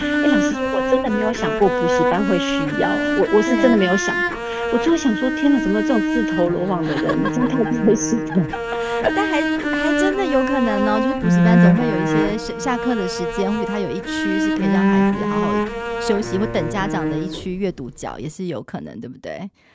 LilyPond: \new Staff \with { instrumentName = "cello" } { \time 4/4 \tempo 4 = 111 d'4 c'4 b8 a8 b4 | cis'4 d'4 e'4 f'4 | ais4 dis'2. | dis2.~ dis8. ais16~ |
ais8. dis'4 d'4 c'4~ c'16~ | c'8. f4 dis4 ais4~ ais16~ | ais2 dis'4 g4 | gis4 ais4 ais,4 dis4 | }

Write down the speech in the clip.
哎、嗯，老实说，我真的没有想过补习班会需要，我我是真的没有想到。我最后想说，天哪，怎么有这种自投罗网的人？真的太不会信了。但还还真的有可能哦，就是补习班总会有一些下课的时间，或许他有一区是可以让孩子好好休息或等家长的一区阅读角，也是有可能，对不对？